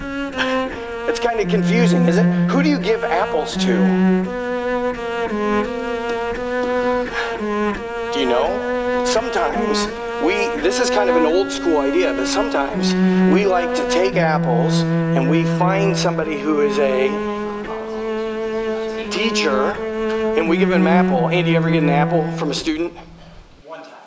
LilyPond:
\new Staff \with { instrumentName = "cello" } { \time 4/4 \tempo 4 = 85 cis'8 c'8 ais4 f2 | ais4 fis4 b4 ais8 gis8 | ais4 b4 ais8 gis8 ais4 | b4 ais8 gis8 ais4 b4 |
cis'2 fis4 b4 | e2. gis4~ | gis4 a2 gis4 | a4 fis4 e2 | }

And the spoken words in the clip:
It's kind of confusing, isn't it? Who do you give apples to? Do you know? Sometimes we, this is kind of an old school idea, but sometimes we like to take apples and we find somebody who is a teacher and we give them an apple. Andy, you ever get an apple from a student? One time.